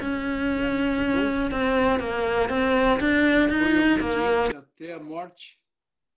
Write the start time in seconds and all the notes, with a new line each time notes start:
0.00 C#4
1.51 C4
1.99 A#3
2.49 C4
3.00 D4
3.49 D#4
4.00 A#3